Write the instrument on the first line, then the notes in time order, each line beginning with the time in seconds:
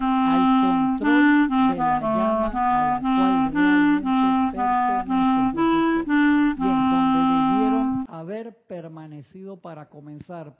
clarinet
0.00 C4
1.01 D4
1.48 C4
1.76 B3
2.00 A3
2.51 B3
3.00 C4
3.51 D4
4.01 C4
4.54 B3
5.06 C4
5.53 E4
6.05 D4
6.57 C4